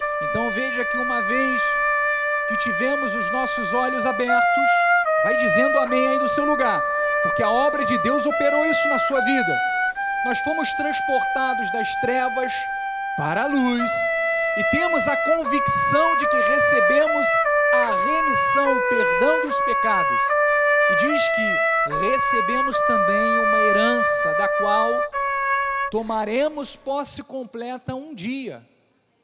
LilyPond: \new Staff \with { instrumentName = "trumpet" } { \time 4/4 \tempo 4 = 74 d''1~ | d''4~ d''16 f''4 dis''4 d''8.~ | d''2~ d''16 e''4 fis''8.~ | fis''16 g''2.~ g''8.~ |
g''4 e''2 cis''4 | d''4 e''8 d''8 cis''4 b'4 | cis''4 d''4 e''4 cis''4 | d''2. cis''4 | }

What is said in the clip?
Então veja que uma vez que tivemos os nossos olhos abertos, vai dizendo amém aí do seu lugar, porque a obra de Deus operou isso na sua vida. Nós fomos transportados das trevas para a luz, e temos a convicção de que recebemos a remissão, o perdão dos pecados. E diz que recebemos também uma herança, da qual tomaremos posse completa um dia,